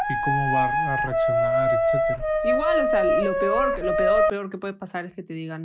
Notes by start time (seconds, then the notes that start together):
0.00 G#5
1.09 E5
2.19 D#5
3.22 C#5
3.81 D#5